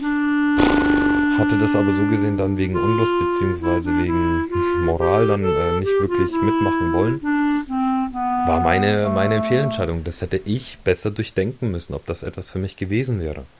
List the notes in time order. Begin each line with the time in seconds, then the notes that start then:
0.00 D4
2.71 F4
3.59 E4
3.82 D4
4.04 E4
4.47 F4
4.97 G4
5.39 A4
5.82 G4
6.07 F4
6.29 E4
7.19 D4
7.65 C4
8.10 B3
9.00 A3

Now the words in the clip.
hatte das aber so gesehen dann wegen Unlust beziehungsweise wegen Moral dann äh, nicht wirklich mitmachen wollen. War meine, meine Fehlentscheidung. Das hätte ich besser durchdenken müssen, ob das etwas für mich gewesen wäre.